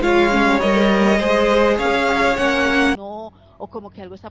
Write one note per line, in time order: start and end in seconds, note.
0.00 0.59 G#3
0.00 0.30 F4
0.00 1.19 C#5
0.00 0.60 F5
0.30 0.59 C#4
0.60 1.19 G3
0.60 1.19 A#4
0.60 1.77 D#5
1.19 1.78 G#3
1.19 2.37 G#4
1.19 1.77 C5
1.77 2.36 C#4
1.77 2.94 C#5
1.77 2.36 F5
2.36 2.95 A#3
2.36 2.95 C#4
2.36 2.95 F#5